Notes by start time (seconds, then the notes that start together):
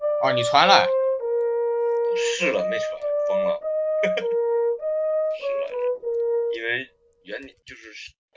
0.00 D5
0.62 C5
1.20 A#4
2.39 C5
2.53 D#5
3.00 D5
3.61 D#5
4.20 A#4
4.79 D#5
5.39 C#5
5.70 B4
6.02 A#4